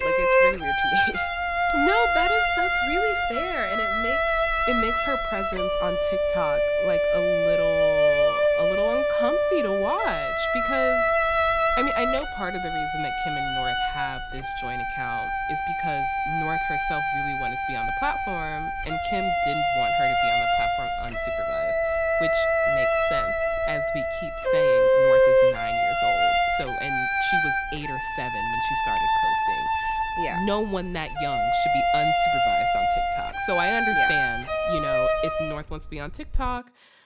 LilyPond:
\new Staff \with { instrumentName = "violin" } { \time 4/4 \tempo 4 = 54 c''8 g''8 f''2 e''4~ | e''4 d''2.~ | d''4 e''2 fis''4~ | fis''4 g''2.~ |
g''4 f''2 e''4~ | e''2 c''4 f''4 | g''4 a''2. | f''2 g''4 dis''4 | }